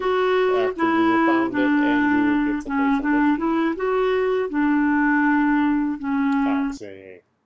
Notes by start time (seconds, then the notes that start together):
0.00 F#4
0.76 E4
1.50 D4
2.66 C#4
3.01 D4
3.37 E4
3.75 F#4
4.49 D4
5.98 C#4